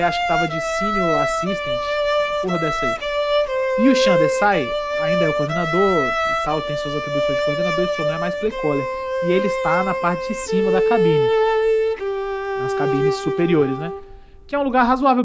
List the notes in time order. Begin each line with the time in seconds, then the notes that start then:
0.00 F5
0.49 E5
1.45 D5
2.48 E5
3.00 D5
3.47 C5
4.52 D5
5.49 E5
6.48 D5
8.50 C5
10.47 A4
11.99 G4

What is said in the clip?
acha que estava de senior assistant, a porra dessa aí. E o Sean Desai ainda é o coordenador e tal, tem suas atribuições de coordenador, só não é mais play caller. E ele está na parte de cima da cabine. Nas cabines superiores, né? que é um lugar razoável